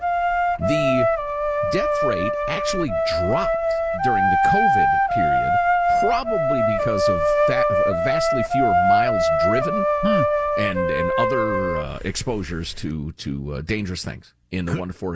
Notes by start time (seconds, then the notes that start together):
0.00 F5
0.60 E5
1.16 D5
2.87 E5
3.98 G5
5.07 F5
6.24 E5
6.78 D5
7.90 E5
8.49 F5
9.05 E5
9.60 D5
10.74 C5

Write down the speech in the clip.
the death rate actually dropped during the COVID period, probably because of, of vastly fewer miles driven hmm. And and other uh, exposures to to uh, dangerous things in the one to four